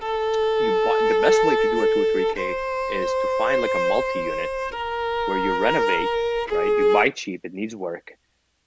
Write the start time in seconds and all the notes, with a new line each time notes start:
0.00 A4
2.36 C5
4.71 A#4
6.49 G#4